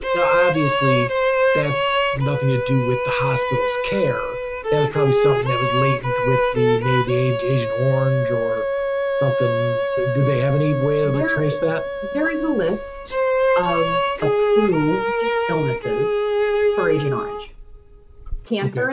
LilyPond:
\new Staff \with { instrumentName = "violin" } { \time 4/4 \tempo 4 = 110 c''4 cis''4 c''4 cis''4 | b'1~ | b'8 a'8 gis'4 cis''4 b'4 | a'8 b'8 cis''2.~ |
cis''1~ | cis''1 | c''4 cis''4 gis'4 ais'4~ | ais'4 gis'2. | }